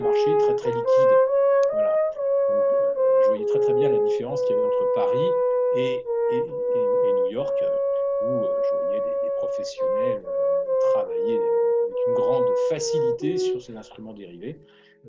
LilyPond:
\new Staff \with { instrumentName = "horn" } { \time 4/4 \tempo 4 = 141 gis'4. ais'8 c''4 cis''4 | dis''4 cis''2 c''4 | gis'2 b'2~ | b'2~ b'16 ais'4 b'8.~ |
b'4~ b'16 cis''2~ cis''8.~ | cis''2. c''4 | cis''4 c''4 ais'2 | b'2 ais'4 fis'4 | }